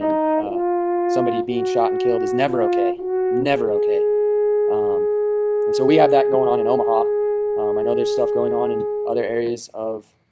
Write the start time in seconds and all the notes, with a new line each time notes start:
0.00 D#4
0.49 F4
1.47 F#4
2.47 F4
2.98 F#4
3.49 G#4